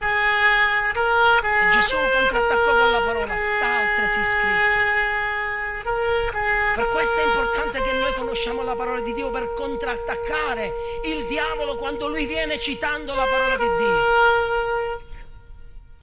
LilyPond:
\new Staff \with { instrumentName = "oboe" } { \time 4/4 \tempo 4 = 128 gis'2 ais'4 gis'4 | c''4 ais'2 gis'4~ | gis'1~ | gis'8 ais'4 gis'4 ais'4.~ |
ais'8 c''4 ais'2~ ais'8~ | ais'1~ | ais'1 | c''4 ais'2. | }